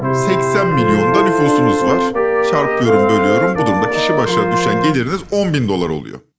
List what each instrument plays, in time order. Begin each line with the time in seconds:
0.00 tuba C3, trombone E4, horn G4, trumpet C5
0.70 tuba F3, trombone F4, horn A4
1.11 tuba E4
1.43 tuba D4
1.81 tuba C4
2.12 tuba A#3, trombone G4, horn A#4, trumpet D5
2.50 trumpet D#5
2.83 tuba A3, trombone C4, horn C5, trumpet F5
3.54 tuba A#3, trombone D4, horn A#4, trumpet D5
3.93 trombone D#4
4.25 tuba F3, trombone F4, trumpet C5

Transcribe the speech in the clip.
80 milyonda nüfusunuz var. Çarpıyorum bölüyorum bu durumda kişi başına düşen geliriniz 10 bin dolar oluyor.